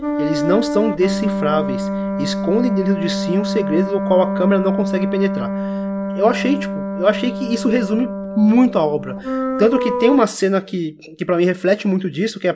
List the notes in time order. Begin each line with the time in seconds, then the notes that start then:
0.00 D4
0.99 G3
9.22 C4
9.69 B3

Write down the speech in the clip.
Eles não são decifráveis, escondem dentro de si um segredo do qual a câmera não consegue penetrar. Eu achei, tipo, eu achei que isso resume muito a obra. Tanto que tem uma cena que, que para mim reflete muito disso, que é a